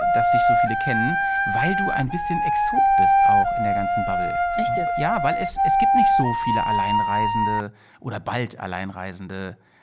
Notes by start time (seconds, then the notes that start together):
0.00 F5
0.66 G5
2.09 G#5
2.76 G5
3.44 F5
5.55 G5
6.23 A#5